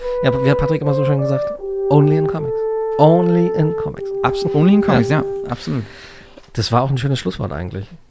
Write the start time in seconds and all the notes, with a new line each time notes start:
0.00 B4
0.81 C5
1.18 D5
1.59 G4
2.36 A4
3.96 G4